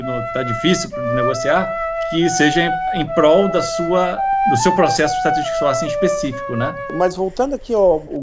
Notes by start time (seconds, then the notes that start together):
0.00 E5
0.91 D5
1.32 E5
2.19 F#5
3.06 E5
4.15 G5
4.58 A5
4.76 G5
5.01 F#5
5.43 E5
5.85 D5
6.30 C#5